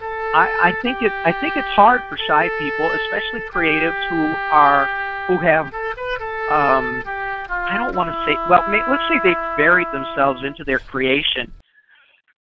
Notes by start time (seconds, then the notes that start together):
0.00 A4
0.84 G4
2.18 A4
3.52 G4
5.72 A4
5.96 B4
6.19 A4
7.05 G4
7.48 F4
7.93 E4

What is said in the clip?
I I think it I think it's hard for shy people, especially creatives who are who have um I don't want to say well, may, let's say they buried themselves into their creation